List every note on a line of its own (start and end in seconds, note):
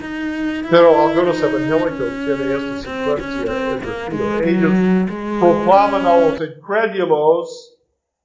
0.00 0.64 D#4
0.64 1.24 E4
1.24 1.87 D#4
1.87 2.83 C#4
2.85 3.17 C4
3.19 3.46 C#4
3.46 3.78 C4
3.83 4.11 A#3
4.11 4.43 G#3
4.43 5.07 F#3
5.09 5.72 G#3
5.73 6.37 C#4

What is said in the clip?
Pero algunos evangélicos tienen esta secuencia invertida. Ellos proclaman a los incrédulos